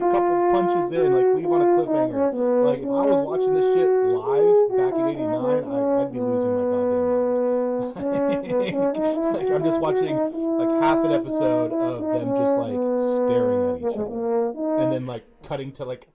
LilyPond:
\new Staff \with { instrumentName = "horn" } { \time 4/4 \tempo 4 = 128 f'2 fis'4 f'4 | dis'8 cis'8 b4 cis'4 fis'4~ | fis'4 gis'4 fis'8 e'8 dis'8 b8 | cis'4 b2.~ |
b4 cis'4 b8 cis'8 dis'8 e'8 | fis'8 e'8 fis'8 dis'8 e'2 | dis'4 e'8 dis'8 cis'4 b4~ | b4. ais16 gis16 ais4 dis'4 | }